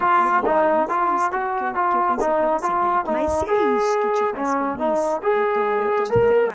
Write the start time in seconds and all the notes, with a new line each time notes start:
0.00 F4
0.45 D#4
0.89 F4
1.32 F#4
1.74 F4
2.20 D#4
2.62 F4
3.05 D#4
3.47 G#4
4.35 C#4
4.78 D#4
5.23 G#4
6.10 A#4